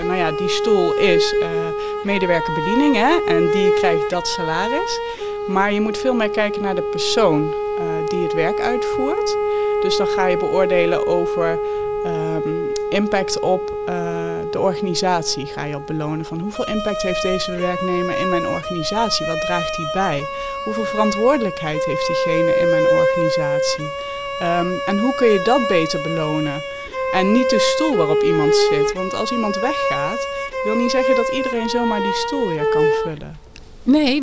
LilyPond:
\new Staff \with { instrumentName = "violin" } { \time 4/4 \tempo 4 = 58 gis'2 ais'4 gis'4 | ais'4 gis'2.~ | gis'1~ | gis'1 |
dis''4 cis''4 dis''4. cis''8~ | cis''4 c''2 cis''4~ | cis''2 c''4 gis'4 | cis''4. c''4 ais'4 a'8 | }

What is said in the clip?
nou ja, die stoel is eh medewerkerbediening hè, en die krijgt dat salaris. Maar je moet veel meer kijken naar de persoon eh, die het werk uitvoert. Dus dan ga je beoordelen over ehm, impact op eh, de organisatie. Ga je op belonen van hoeveel impact heeft deze werknemer in mijn organisatie? Wat draagt hij bij? Hoeveel verantwoordelijkheid heeft diegene in mijn organisatie? Ehm, en hoe kun je dat beter belonen? En niet de stoel waarop iemand zit. Want als iemand weggaat, wil niet zeggen dat iedereen zomaar die stoel weer kan vullen. Nee,